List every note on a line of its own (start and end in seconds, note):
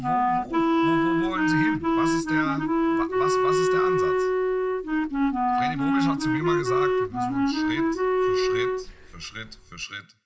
0.00 0.44 B3
0.50 1.33 E4
1.33 1.77 D#4
1.80 2.23 E4
2.23 2.44 D#4
2.44 2.55 C#4
2.57 2.66 D#4
2.66 3.08 E4
3.08 4.83 F#4
4.83 5.05 D#4
5.10 5.31 C#4
5.31 5.74 B3
5.74 6.17 C#4
6.17 6.39 D#4
6.40 6.62 F4
6.62 7.06 F#4
7.11 7.30 B3
7.30 7.51 C#4
7.51 7.73 D#4
7.73 7.94 E4
7.94 8.83 F#4